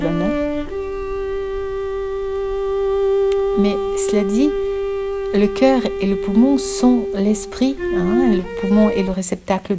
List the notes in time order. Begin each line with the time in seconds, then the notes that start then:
0.00 D4
0.70 G4
7.77 F4
8.44 A#4